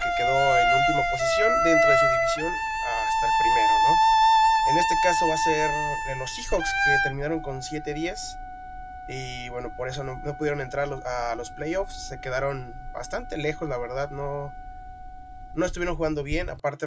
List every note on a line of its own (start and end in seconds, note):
0.00 1.18 F5
1.18 2.38 E5
2.38 6.58 A5
6.58 7.15 G5
7.15 15.55 F#5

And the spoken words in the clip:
que quedó en última posición dentro de su división hasta el primero, ¿no? En este caso va a ser los Seahawks que terminaron con 7-10 y bueno, por eso no, pudieron entrar a los, playoffs. Se quedaron bastante lejos, la verdad. No, no estuvieron jugando bien. Aparte,